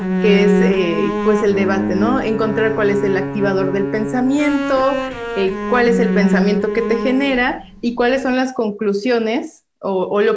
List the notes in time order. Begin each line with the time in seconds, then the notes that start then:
0.00 F#3
0.75 G#3
1.48 G#2
2.20 C#3
4.39 C#4
4.80 C4
5.12 A#3
5.49 G#3
5.87 F#3
6.60 G#3